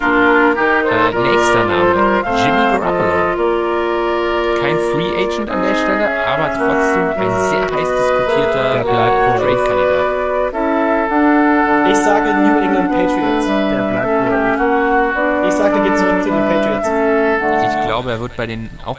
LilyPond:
<<
  \new Staff \with { instrumentName = "flute" } { \time 4/4 \tempo 4 = 107 ais'4. c''8 d''4 c''4 | f''4 dis''4 d''2~ | d''4.~ d''16 dis''4 e''4~ e''16~ | e''4.~ e''16 dis''4 e''4 fis''16~ |
fis''8. d''2 e''4 fis''16~ | fis''1 | e''2 fis''4 d''4~ | d''4 e''2 fis''4 | }
  \new Staff \with { instrumentName = "oboe" } { \time 4/4 f'4 g'8 a'8 ais'4 a'8 ais'8 | c''4 a'4 ais'2~ | ais'4.~ ais'16 gis'2 fis'16~ | fis'8. ais'4 b'2 cis''16~ |
cis''8. b'2 a'4~ a'16~ | a'2. b'4~ | b'4 a'8 g'8 fis'2 | a'4 b'4 a'2 | }
  \new Staff \with { instrumentName = "clarinet" } { \time 4/4 d'4 dis'4 f'2 | c'4 f'2.~ | f'4.~ f'16 dis'4 cis'4~ cis'16~ | cis'8. fis'2 gis'4 fis'16~ |
fis'2~ fis'8. e'4 d'16~ | d'1~ | d'4 cis'2 d'4~ | d'2 cis'4 a4 | }
  \new Staff \with { instrumentName = "bassoon" } { \time 4/4 ais4 dis4 ais,4 f8 g8 | a4 f4 ais2~ | ais4.~ ais16 c'4 cis'4 ais16~ | ais8. fis4 b4 ais8 gis8 ais16~ |
ais8. b2 cis'4 d'16~ | d'8. d4~ d16 d'8 cis'8 b8 a8 | g4 a4 ais4 b4 | g8 fis8 g4 a4 d4 | }
>>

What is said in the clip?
tippen. Äh, nächster Name, Jimmy Garoppolo. Kein Free Agent an der Stelle, aber trotzdem ein sehr heiß diskutierter äh. Trade-Kandidat. Ich sage New England Patriots. Der bleibt, wo er ist. Ich sage, der geht zurück zu den Patriots. Ich glaube, er wird bei den, auch